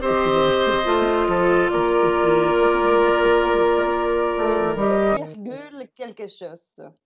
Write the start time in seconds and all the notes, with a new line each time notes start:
0.00 C4 G4 C5 D#5
0.84 A3 F4
1.27 F3 A4
1.69 A#3 A#4 D5
4.37 A3
4.75 G3 G4 D#5